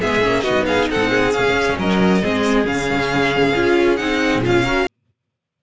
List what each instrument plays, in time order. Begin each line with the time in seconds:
0.00 cello G#3, viola B3, violin G#4 E5
0.21 cello A#3, viola C#4
0.42 cello B3, viola D#4, violin F#4 D#5
0.65 violin G#4 F5
0.89 cello C4, violin A4 F#5
1.09 violin G#4
1.32 viola C#4, cello C#4, violin F5
1.78 cello F#3, violin A#4 D#5
2.22 cello G#3, viola C4, violin G#4
2.64 cello C#3, viola C#4, violin F5
3.55 cello C#4, viola F4
3.96 cello C4, viola D#4, violin F#5
4.42 cello C#4, viola F4, violin F5
4.63 viola F#4, violin A#4